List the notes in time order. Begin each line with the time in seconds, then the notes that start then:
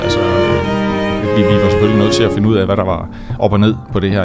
0.00 A#3 F4 A#4 D5
0.35 G#3
0.62 G3 D#4 D#5
1.21 G#3 G#4 C5
1.79 C#3 F4 C#5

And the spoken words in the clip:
Altså, øh, at vi, vi var selvfølgelig nødt til at finde ud af, hvad der var op og ned på det her.